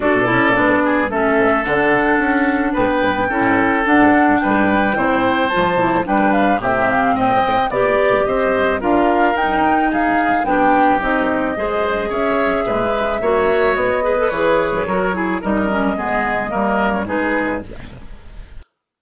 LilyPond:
<<
  \new Staff \with { instrumentName = "flute" } { \time 4/4 \tempo 4 = 109 d''2 e''4 fis''4~ | fis''4 g''2 fis''4 | g''2 a''4 g''8 f''8 | e''8 f''8 g''4 d''4 dis''4 |
f''4 g''4 f''4 g''4 | dis''2 e''2~ | e''4 dis''4 cis''2 | dis''2~ dis''8. cis''16 b'4 | }
  \new Staff \with { instrumentName = "oboe" } { \time 4/4 a'4. gis'8 a'2~ | a'4 b'4 a'2 | b'4 c''2 b'4 | g'4 dis''4 d''4 c''4 |
ais'2 gis'4 g'4~ | g'4 c''4 cis''4 b'4 | cis''4. b'4. ais'8 gis'8 | ais'4 gis'4 ais'4 gis'4 | }
  \new Staff \with { instrumentName = "clarinet" } { \time 4/4 fis'8 e'8 d'4 cis'4 d'4~ | d'2 e'4 d'4~ | d'4 e'4 f'8 e'8 d'4 | c'2 g'2 |
f'4 dis'2 d'4 | dis'4 gis'2. | fis'4. gis'16 a'16 gis'4 fis'8 e'8 | dis'8 cis'8 b4 ais4 dis'4 | }
  \new Staff \with { instrumentName = "bassoon" } { \time 4/4 d'8 cis'8 b4 a4 d4 | cis'4 b4 cis'4 d'4 | g4 c'4 f4 g4 | c4 c'4 b4 c'4 |
d'4 dis'2 b4 | c'4 gis4 cis'4 gis4 | ais4 b4 e4 fis4 | g4 gis4 g4 gis4 | }
>>